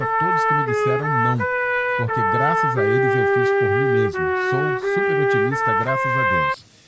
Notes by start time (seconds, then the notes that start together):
0.00 A4
0.67 G#4
1.02 A4
1.38 B4
2.08 A4
2.76 G4
4.13 F#4
4.82 G4
5.50 A4
5.87 C5